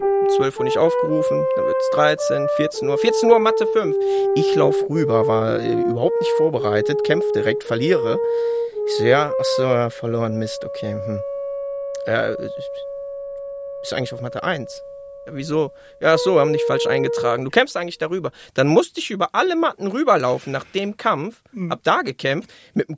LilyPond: \new Staff \with { instrumentName = "horn" } { \time 4/4 \tempo 4 = 110 g'4 a'8 b'8 c''2 | d''4 a'2 g'4~ | g'4 a'4 f'4 ais'4 | gis'2 ais'2 |
gis'4 c''4 cis''2~ | cis''1~ | cis''1~ | cis''4. b'8 ais'2 | }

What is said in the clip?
um 12 Uhr nicht aufgerufen, dann wird's 13, 14 Uhr, 14 Uhr Mathe 5. Ich lauf rüber, war äh, überhaupt nicht vorbereitet, kämpf direkt, verliere. Ich so, ja, ach so, ja, verloren, Mist, okay. Hm. Äh, bist du eigentlich auf Mathe 1? Ja, wieso? Ja, ach so, haben dich falsch eingetragen. Du kämpfst eigentlich darüber. Dann musste ich über alle Matten rüberlaufen nach dem Kampf, hab da gekämpft, mit dem